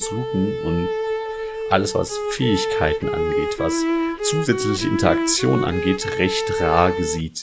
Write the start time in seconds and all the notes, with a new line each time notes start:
0.00 A4
2.08 G#4
2.40 A4
3.01 G#4
3.58 E4
4.18 G#4
4.49 F#4
4.79 E4
5.38 F#4
5.70 G#4
5.99 A4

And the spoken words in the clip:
zu looten und alles, was Fähigkeiten angeht, was zusätzliche Interaktion angeht, recht rar gesieht